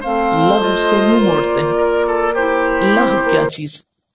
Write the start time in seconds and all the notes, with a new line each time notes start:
0.00 A3 C4 C5 F5
0.60 F4 D#5
1.18 A#3 D5
1.77 A#4
2.07 A4
2.34 E4 G4 C5
2.92 C4
3.24 A#3